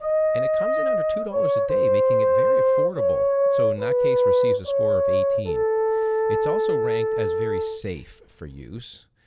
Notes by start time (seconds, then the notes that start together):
0.00 D#5
1.30 C#5
1.68 C5
2.93 C#5
3.78 B4
4.64 C#5
5.45 A4